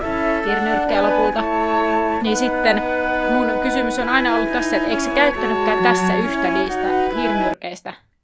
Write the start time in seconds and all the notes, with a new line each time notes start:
0.00 C#4 E4 A4 E5
0.43 D4 F#5
0.87 B3 B4
0.93 G#5
1.33 A3 E4 C#5 A5
2.21 B3 D#4 B4 F#5
4.00 E4 G#5
4.49 D#4
4.90 C#4 C#5
5.11 B3
5.33 A3 F#4 A5
5.55 G#3
5.79 F#3
6.22 C#4 E4 G#5
6.67 D#4 F#4 F#5
6.85 B4
7.12 E4 G#5
7.32 D#4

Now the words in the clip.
hirnyrkkejä lopulta. Niin sitten mun kysymys on aina ollut tässä, että eikö se käyttänytkään tässä yhtä niistä hirnyrkeistä.